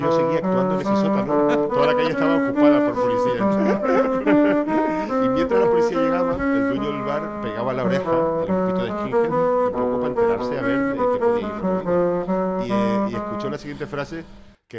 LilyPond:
\new Staff \with { instrumentName = "bassoon" } { \time 4/4 \tempo 4 = 142 e4 fis4 g4 d4 | b4 cis'4 d'4 b4 | g4 c'4 d'4 dis'4 | c'4 ais4 c'4 cis'4 |
gis2~ gis8 fis8 e4 | fis4 gis8 ais8 b4 b,4 | ais8 b,8 cis'4 b8 ais8 gis8 fis8 | f4 fis4 g4 gis4 | }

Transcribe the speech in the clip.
yo seguía actuando en ese sótano, toda la calle estaba ocupada por policías. y mientras la policía llegaba, el dueño del bar pegaba la oreja al grupito de skinhead un poco para enterarse a ver de qué podía ir la movida. Y, eh, y escuchó la siguiente frase, que